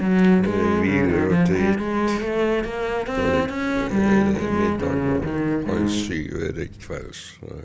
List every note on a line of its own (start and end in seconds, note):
0.00 0.43 F#3
0.45 0.87 G#3
0.87 1.09 C#3
1.10 1.29 D#3
1.29 1.51 F3
1.58 1.78 G3
1.78 2.20 G#3
2.20 2.64 A3
2.64 3.06 A#3
3.06 3.49 C4
3.49 3.90 C#4
3.90 4.34 G3
4.38 4.79 G#3
4.79 5.22 C#3
5.23 5.65 D#3
5.65 6.08 G#2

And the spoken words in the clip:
Hvile da til ett. Da er det, det middag, og halv syv er det kvelds.